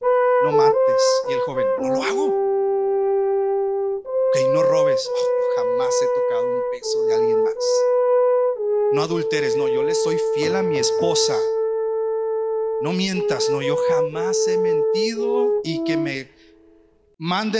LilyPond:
\new Staff \with { instrumentName = "horn" } { \time 4/4 \tempo 4 = 119 b'4 a'8 c''4 b'8 c''8 c'8 | g'1 | c''2 b'2~ | b'4. a'4. b'4~ |
b'4 gis'4 a'2~ | a'1~ | a'2 gis'8 a'8 b'4 | a'2 gis'4 e'4 | }